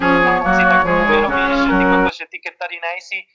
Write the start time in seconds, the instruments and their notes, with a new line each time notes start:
0.00 bassoon F3, clarinet C#4, oboe G#4, flute C#5
0.22 clarinet B3
0.42 bassoon F#3, clarinet A#3, oboe F#4
0.83 bassoon F3, clarinet G#3, oboe G#4
1.07 bassoon D#3
1.26 bassoon C#3, clarinet C#4, oboe F#4
1.49 oboe F4
1.67 bassoon F#3, oboe F#4, flute A#4